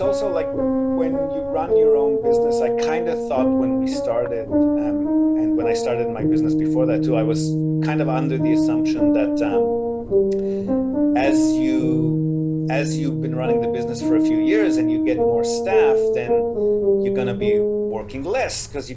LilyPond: \new Staff \with { instrumentName = "tuba" } { \time 4/4 \tempo 4 = 107 cis'4 c'4 cis'4 a4 | ais2 c'4 cis'4 | d'4 dis'4 ais4 dis4~ | dis2. dis'4 |
d'4 ais4 g4 c'8 d'8 | dis'4 dis2. | ais4 dis'2 ais4 | a4 ais8 gis8 g4 gis4 | }